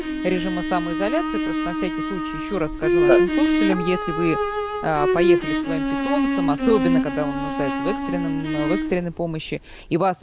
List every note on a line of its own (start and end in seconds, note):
0.00 2.81 D#4
2.82 3.27 F4
3.27 3.73 D#4
3.73 4.90 G#4
4.95 5.16 F#4
5.16 5.40 F4
5.41 5.63 D#4
5.63 6.57 C#4
6.58 7.05 C4
7.05 8.44 C#4
8.44 8.91 D#4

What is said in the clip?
режима самоизоляции. Просто на всякий случай еще раз скажу нашим слушателям, если вы поехали с своим питомцем, особенно когда он нуждается в, экстренном, в экстренной помощи, и вас